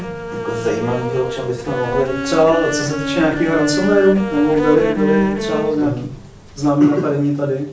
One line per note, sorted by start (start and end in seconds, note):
0.00 1.65 A#3
1.65 2.06 B3
2.06 2.47 C#4
2.50 2.89 D4
2.89 3.31 C#4
3.34 4.16 D4
4.16 4.58 A#3
4.58 4.78 B3
4.78 4.95 A3
4.95 5.36 G3
5.36 5.78 A3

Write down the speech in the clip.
jako zajímavého, o čem bychom mohli... Třeba co se týče nějakého ransomwareu, nebo byly, byly třeba nějaký známý napadení tady